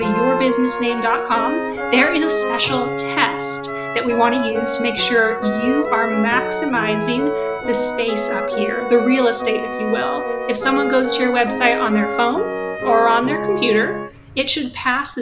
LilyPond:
<<
  \new Staff \with { instrumentName = "trumpet" } { \time 4/4 \tempo 4 = 136 c''4 cis''2 dis''4 | f''4 dis''4 f''2~ | f''16 e''4 gis''4 fis''4. e''16~ | e''16 dis''4 e''4 fis''4 gis''8.~ |
gis''16 fis''2 e''4 fis''8.~ | fis''4~ fis''16 dis''2~ dis''8. | f''4 fis''4 dis''4 f''4 | dis''2 cis''2 | }
  \new Staff \with { instrumentName = "horn" } { \time 4/4 a'4 ais'2 gis'4~ | gis'1~ | gis'4~ gis'16 cis''2 b'8 ais'16~ | ais'16 b'2 a'4 gis'8.~ |
gis'16 cis''4 b'4 cis''4. b'16~ | b'16 cis''4 b'2~ b'8.~ | b'4 ais'4 gis'2 | ais'4 gis'8 fis'8 f'2 | }
  \new Staff \with { instrumentName = "trombone" } { \time 4/4 f'2 fis'4 dis'4 | cis'4. c'8 cis'2~ | cis'4~ cis'16 e'4 cis'4 fis'8.~ | fis'4~ fis'16 b8 cis'8 dis'4 e'8.~ |
e'4~ e'16 dis'4 gis'4 fis'8.~ | fis'1 | gis'4 cis'4 dis'4 cis'4~ | cis'4 c'4 gis2 | }
  \new Staff \with { instrumentName = "tuba" } { \time 4/4 f4 ais2 c'4 | cis'4 gis4 cis2~ | cis4~ cis16 cis'4 ais4 fis8.~ | fis16 b8 a8 gis4 fis4 e8.~ |
e16 a4 b2 ais8.~ | ais4~ ais16 b2 ais8. | gis4 ais4 c'4 cis'4 | fis4 gis4 cis2 | }
>>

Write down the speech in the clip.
to yourbusinessname.com. There is a special test that we want to use to make sure you are maximizing the space up here, the real estate, if you will. If someone goes to your website on their phone or on their computer, it should pass the